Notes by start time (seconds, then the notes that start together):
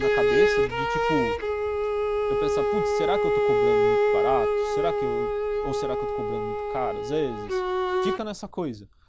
0.00 G#4
0.69 A#4
1.40 G#4
7.48 F#4